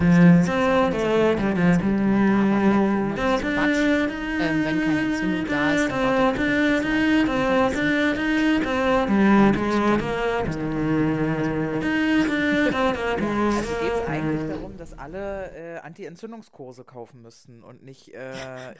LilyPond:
\new Staff \with { instrumentName = "cello" } { \time 4/4 \tempo 4 = 132 f4 c'4 a4 g8 f8 | g2. c'8 d'8~ | d'4 dis'2. | d'4 c'4 d'4 dis'4 |
c'4 d'4 dis'4 c'4 | g4 gis4 ais4 dis4~ | dis2 dis'4 d'4 | c'8 ais8 gis4 ais4 dis4 | }